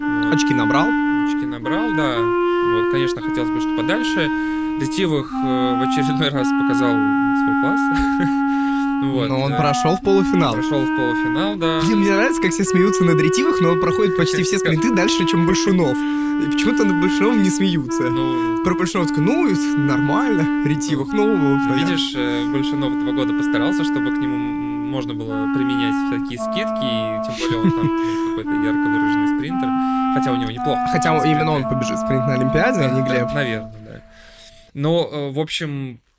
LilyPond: \new Staff \with { instrumentName = "clarinet" } { \time 4/4 \tempo 4 = 57 d'4. dis'8 f'4 dis'4~ | dis'4 c'4 cis'2~ | cis'4 b8 cis'8 dis'4 e'4 | fis'2 e'4 d'4~ |
d'4 e'4 d'2 | cis'4 d'2. | cis'4 a4 e'4 d'4 | c'4 b4 a2 | }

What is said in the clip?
Вот. Очки набрал. Очки набрал, да. Вот, конечно, хотелось бы, что подальше. Детивых э, в очередной раз показал свой класс. Вот, но он э, прошел в полуфинал. прошел в полуфинал, да. Блин, мне нравится, как все смеются над ретивых, но он проходит почти все спринты дальше, чем Большунов. И почему-то над Большуновым не смеются. Ну, Про Большунова такой, ну, нормально, ретивых, ну, вот. понятно. видишь, э, Большунов два года постарался, чтобы к нему можно было применять всякие скидки, и тем более он там ну, какой-то ярко выраженный спринтер. Хотя у него неплохо. Хотя именно он побежит спринт на Олимпиаде, а не Глеб. наверное, да. Э, в общем,